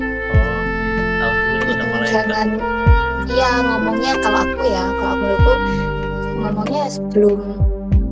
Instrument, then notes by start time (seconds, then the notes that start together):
oboe
0.00 A4
2.59 A#4
3.28 B4
3.91 C5
4.56 A#4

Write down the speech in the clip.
oh oke tahu dulu satu sama lain jangan iya ngomongnya kalau aku ya kalau aku menurutku ngomongnya sebelum